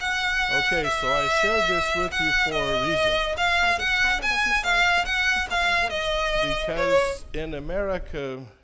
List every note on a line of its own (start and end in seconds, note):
0.00 0.83 F#5
0.83 2.10 E5
2.11 2.51 F#5
2.51 3.35 D#5
3.37 3.78 F5
3.78 4.20 F#5
4.22 4.63 G#5
4.63 5.05 F5
5.05 5.47 F#5
5.50 5.89 F5
5.89 6.73 D#5
6.76 7.18 C#5